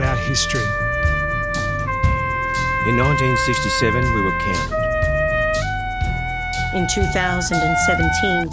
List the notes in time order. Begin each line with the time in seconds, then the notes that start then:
0.00 D5
1.86 C5
4.70 D#5
5.61 F#5
7.51 F5
7.98 F#5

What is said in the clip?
our history. In 1967, we were counted. In 2017,